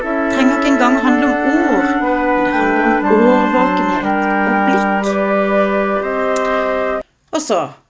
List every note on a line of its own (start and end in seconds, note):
0.00 1.03 C#4
0.00 0.99 E4
0.00 2.00 A4
0.00 1.03 E5
0.99 4.99 D4
0.99 1.53 D4
0.99 2.51 F#5
1.53 1.99 C#4
1.99 2.49 B3
1.99 3.04 B4
2.51 3.01 A3
2.51 3.01 G5
3.01 3.51 G3
3.01 4.04 C5
3.01 4.03 A5
3.56 4.00 F#3
4.00 6.00 G3
4.00 5.04 A#4
4.00 5.03 G5
5.01 7.01 G4
5.01 6.02 B4
5.01 6.02 D5
6.01 7.01 C4
6.01 7.01 C5
6.01 7.01 D#5